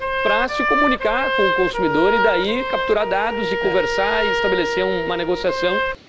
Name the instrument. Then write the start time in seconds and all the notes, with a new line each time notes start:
oboe
0.00 C5
0.48 D5
0.99 C5
1.73 A#4
2.46 C5
2.98 A#4
5.47 C5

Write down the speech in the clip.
para se comunicar com o consumidor e daí capturar dados e é. conversar e estabelecer uma negociação